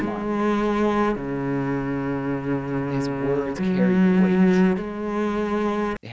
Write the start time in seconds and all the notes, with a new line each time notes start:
0.00 G#3
1.15 C#3
3.58 F#3
4.76 G#3